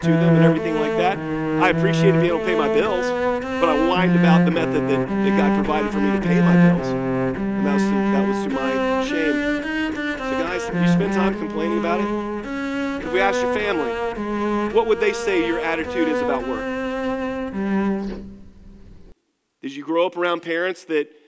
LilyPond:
\new Staff \with { instrumentName = "cello" } { \time 4/4 \tempo 4 = 106 e4 a4 dis4 e4 | a4 b4 c'4 f4 | c4 g4 gis8 g8 f4 | c4 g2 c'4 |
d'4 dis'8 d'8 c'8 ais8 f8 g8 | gis2 cis'4 b4 | ais4 gis4 ais2 | b4 c'2 g4 | }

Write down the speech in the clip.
to them and everything like that. I appreciated being able to pay my bills, but I whined about the method that, that God provided for me to pay my bills, and that was to, that was to my shame. So, guys, do you spend time complaining about it? If we asked your family, what would they say your attitude is about work? Did you grow up around parents that